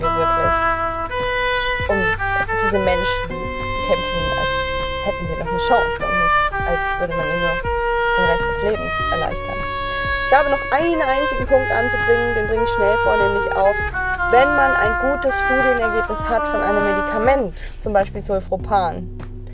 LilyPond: \new Staff \with { instrumentName = "oboe" } { \time 4/4 \tempo 4 = 110 e'2 b'4. a'8 | g'8 a'8 b'4 c''2~ | c''2 ais'4 d''4 | g'4 c''4 ais'2 |
dis''4 cis''2. | c''4 gis'2 ais'4~ | ais'4 gis'8 fis'8 f'2 | g'4 f'8 dis'8 d'2 | }